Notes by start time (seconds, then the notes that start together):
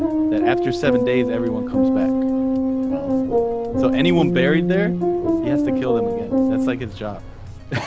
0.00 D#4
0.41 F4
0.84 B3
1.73 C4
2.90 C#4
3.07 C4
3.30 A#3
3.73 C4
4.16 F3
5.01 F4
5.24 E4
5.44 D4
5.66 C4
5.86 A#3
6.30 C4